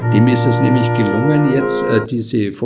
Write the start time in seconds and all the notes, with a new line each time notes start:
0.00 A#2 D4 F4 A#4
1.06 A#3
1.55 G#3 C4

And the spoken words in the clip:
dem ist es nämlich gelungen, jetzt äh, diese,